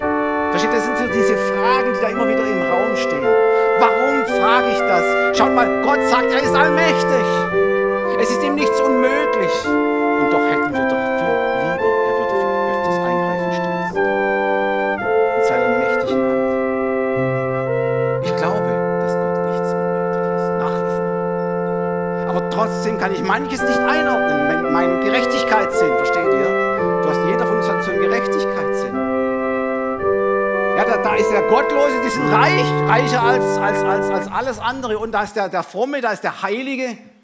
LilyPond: <<
  \new Staff \with { instrumentName = "trumpet" } { \time 4/4 \tempo 4 = 56 d''2 e''4 f''4 | g''8 f''8 e''4 d''2 | c''4 f''4 g''4 a''4~ | a''4 g''4 f''4 e''4~ |
e''4 f''2.~ | f''2 g''4 e''4 | f''8 e''8 d''2 e''4 | d''4 c''2 b'4 | }
  \new Staff \with { instrumentName = "horn" } { \time 4/4 a'4 b'4 c''2 | d''4. c''4. b'4 | c''8 b'8 a'4 c''2~ | c''4 b'4 c''2~ |
c''1~ | c''2 d''4 c''4~ | c''2 b'4 c''4 | b'2 a'4 g'4 | }
  \new Staff \with { instrumentName = "trombone" } { \time 4/4 fis'4 g'2 a'4 | g'4. a'16 ais'16 a'4 g'8 f'8 | e'4 f'4 e'4 f'4~ | f'8 e'8 d'4 a'4 g'4~ |
g'8 ais'8 a'2.~ | a'2 g'2 | f'8 g'8 a'4 g'2~ | g'8 fis'8 e'4 fis'4 d'4 | }
  \new Staff \with { instrumentName = "tuba" } { \time 4/4 d'4 g4 c'8 b8 a4 | b4 c'4 f4 g4 | a4 d'4 c'8 ais8 a8 g8 | f4 g4 a8 b8 c'4 |
c4 f2.~ | f2 b4 c'8 b8 | a8 g8 f4 g4 c'4 | g4 a4 d4 g4 | }
>>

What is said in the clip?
Versteht, das sind so diese Fragen, die da immer wieder im Raum stehen. Warum frage ich das? Schaut mal, Gott sagt, er ist allmächtig. Es ist ihm nichts unmöglich. Und doch hätten wir doch viel lieber, er würde öfters eingreifen, stimmt's? Mit seiner mächtigen Hand. Ich glaube, dass Gott nichts unmöglich ist, nach wie vor. Aber trotzdem kann ich manches nicht einordnen in meinem Gerechtigkeitssinn, versteht ihr? Du hast, jeder von uns hat so einen Gerechtigkeitssinn. Ja, da, da, ist der Gottlose, die sind reich, reicher als, als, als, als alles andere. Und da ist der, der Fromme, da ist der Heilige